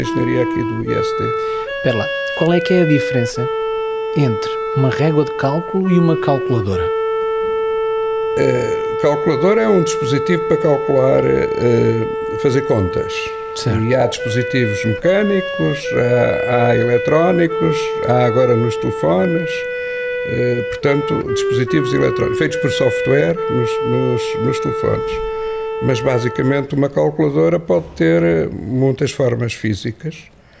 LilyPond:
\new Staff \with { instrumentName = "clarinet" } { \time 4/4 \tempo 4 = 72 e'4 a'4 cis''4 b'4 | a'2. fis'4 | a'1~ | a'1~ |
a'4 b'4 cis''4 b'4~ | b'4 a'2 b'4~ | b'4 a'8 g'8 fis'4 b'4 | a'1 | }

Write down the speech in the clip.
engenharia aqui do IST. Espera lá, qual é que é a diferença entre uma régua de cálculo e uma calculadora? Uh, calculadora é um dispositivo para calcular, fazer contas. Certo. E há dispositivos mecânicos, há, há eletrónicos, há agora nos telefones, eh, portanto, dispositivos eletrónicos, feitos por software nos, nos, nos, telefones. Mas, basicamente, uma calculadora pode ter eh, muitas formas físicas.